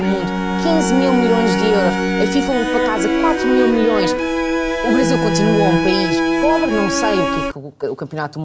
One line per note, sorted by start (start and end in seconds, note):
0.00 2.50 F#3
0.00 2.51 C#4
0.00 2.50 A#4
0.00 4.18 F#5
2.50 2.92 B3
2.50 2.93 D#4
2.50 6.68 B4
2.93 3.33 C#4
2.93 3.37 E4
3.33 3.74 D#4
3.33 3.73 F#4
3.73 4.18 B3
3.73 4.15 D#4
4.16 7.49 E4
4.16 5.01 E4
4.16 7.51 G#5
5.01 5.84 E3
5.84 6.68 E4
6.68 7.51 C#4
6.68 7.51 C#5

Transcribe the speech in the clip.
do mundo, 15 mil milhões de euros, a FIFA levou para casa 4 mil milhões, o Brasil continua um país pobre, não sei o que, é que o, Campeonato do